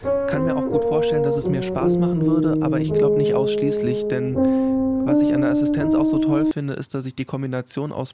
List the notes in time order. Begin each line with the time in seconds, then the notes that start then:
0.04 C#4
0.34 C4
0.71 A#3
1.43 F#3
1.80 F3
2.16 D#3
2.89 G#3
4.35 C4
5.06 D4
5.79 D#4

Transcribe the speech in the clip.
kann mir auch gut vorstellen, dass es mir Spaß machen würde, aber ich glaube nicht ausschließlich, denn was ich an der Assistenz auch so toll finde, ist, dass ich die Kombination aus